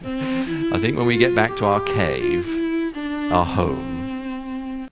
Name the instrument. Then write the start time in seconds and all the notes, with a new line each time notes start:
viola
0.03 C4
0.46 E4
0.97 F4
1.47 G4
2.19 F4
2.44 E4
2.94 D4
3.42 C4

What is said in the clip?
I think when we get back to our cave, our home,